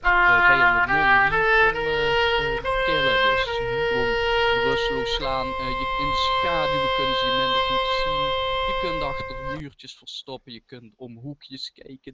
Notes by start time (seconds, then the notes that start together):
0.03 F4
0.87 G4
1.30 A4
1.74 A#4
2.64 C5
3.46 A#4
5.21 C5